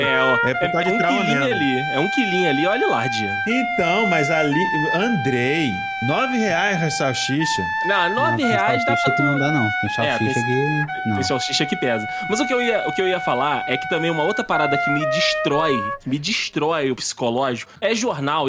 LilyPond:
\new Staff \with { instrumentName = "trumpet" } { \time 4/4 \tempo 4 = 120 ais'4 f''2 g''4~ | g''2. f''4~ | f''4 a''4 g''2~ | g''2~ g''8. a''4~ a''16~ |
a''8. f''2 fis''4 gis''16~ | gis''4.~ gis''16 fis''2~ fis''16~ | fis''1~ | fis''4 f''4 dis''4 cis''4 | }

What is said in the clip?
É, ó, é por causa de um trauma quilinho mesmo. ali. É um quilinho ali, olha lá, Diego. Então, mas ali. Andrei, 9 reais a salsicha. Não, Não, nove tem reais dá salsicha pra tu... Não dá, não. Tem É, salsicha tem- que. Não. Tem salsicha que pesa. Mas o que, eu ia, o que eu ia falar é que também uma outra parada que me destrói, que me destrói o psicológico, é jornal.